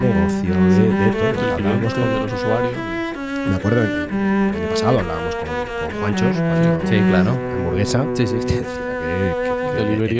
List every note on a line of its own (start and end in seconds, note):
0.00 0.45 G3
0.46 0.91 F#3
0.91 1.13 G3
1.13 1.34 A3
1.34 1.57 B3
1.60 1.83 G3
1.83 2.28 C4
2.28 2.73 B3
2.75 3.15 E4
3.15 3.60 C#4
3.62 4.08 D4
4.10 4.53 G3
4.53 4.99 A3
5.01 5.46 A#3
5.46 5.67 B3
5.67 5.89 A#3
5.91 6.12 G#3
6.12 6.34 F#3
6.34 6.79 E3
6.82 7.27 F#3
7.29 8.63 B2
8.63 9.99 B3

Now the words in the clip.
negocio, de, de todo. Del cliente, con- de los usuarios. de- me acuerdo en, en- en el año pasado hablábamos con, con Juanchos, Juancho Sí, claro. hamburguesa, Sí, sí. te decía que, que, que delivery